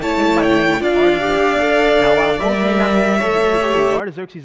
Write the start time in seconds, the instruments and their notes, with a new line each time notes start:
0.00 cello A3, viola E4, violin C#5 A5
0.42 violin G5
0.79 cello D4, viola F4, violin D5 F5
1.19 viola G4
1.59 viola A4
2.39 cello G3, viola A#4, violin E5
3.18 cello A3, viola A4, violin C#5
3.60 viola G4